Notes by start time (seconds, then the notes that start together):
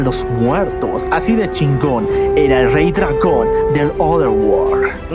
0.00 F#4
1.96 G4
2.94 A4
3.93 G4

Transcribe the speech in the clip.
los muertos. Así de chingón, era el rey dragón del Otherworld.